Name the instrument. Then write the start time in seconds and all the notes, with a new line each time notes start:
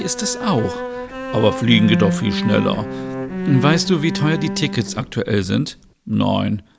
cello
0.00 B3
1.10 C4
1.65 F3
2.20 G3
2.76 C3
3.28 F#3
3.84 G3